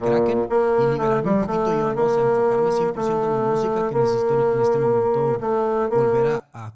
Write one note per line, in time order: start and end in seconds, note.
0.00 0.47 A#2
0.49 0.97 A#3
0.97 1.22 A3
1.24 1.46 G3
1.46 1.95 A3
1.95 2.93 A#3
2.95 3.92 A3
3.92 5.39 A#3
5.40 5.89 A3
5.89 6.38 A#3